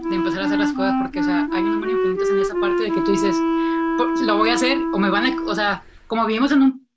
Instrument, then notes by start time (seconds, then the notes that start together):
clarinet
0.00 E4
0.39 D4
0.72 C4
1.13 D4
1.47 E4
1.81 F#4
2.14 G4
2.51 F4
2.85 E4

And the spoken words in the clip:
de empezar a hacer las cosas, porque, o sea, hay un número infinito en esa parte de que tú dices, "Por- lo voy a hacer, o me van a, o sea, como vivimos en un,